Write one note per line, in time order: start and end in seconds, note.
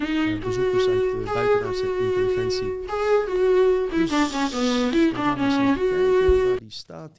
0.00 0.39 D#4
0.42 1.24 F#4
1.26 1.63 G#4
1.63 2.87 F#4
2.88 3.27 G#4
3.27 3.89 F#4
3.92 4.09 E4
4.09 4.30 D4
4.31 4.51 C#4
4.51 4.92 B3
4.92 5.13 E4
5.16 5.36 D4
5.36 5.75 C#4
5.75 6.58 F#4